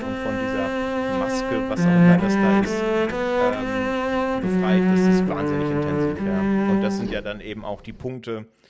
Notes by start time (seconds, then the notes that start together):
0.00 C4
1.76 F3
2.19 G3
2.65 A3
3.10 B3
3.53 C4
4.42 F#3
5.27 D3
6.18 G3